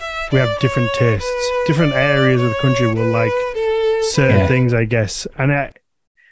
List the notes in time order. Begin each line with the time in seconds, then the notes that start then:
0.00 E5
0.31 D5
0.58 C#5
1.19 B4
1.78 D5
2.36 C#5
2.95 B4
3.54 A4
4.13 B4